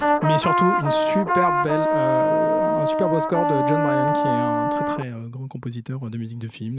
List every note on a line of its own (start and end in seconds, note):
0.00 0.21 D4
0.22 0.42 D#4
0.42 0.84 F4
0.84 1.25 D#4
1.28 1.68 F4
1.68 3.32 D#4
3.32 5.00 D4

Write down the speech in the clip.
mais surtout une super belle, euh, un super beau score de John Bryan qui est un très très euh, grand compositeur de musique de film.